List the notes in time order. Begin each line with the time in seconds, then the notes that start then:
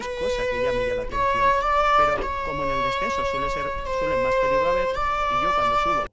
0.00 B4
1.11 C#5
1.61 D5
2.22 C#5
3.85 C5
4.95 D5